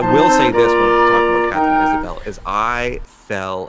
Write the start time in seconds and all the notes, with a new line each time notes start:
0.00 F3 D#4 C5 A5
0.26 C4
0.51 A#3 F4 D5 A#5
1.52 D#3 D#4 A#4 G5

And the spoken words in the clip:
will say this when talking about Katharine Isabelle is I fell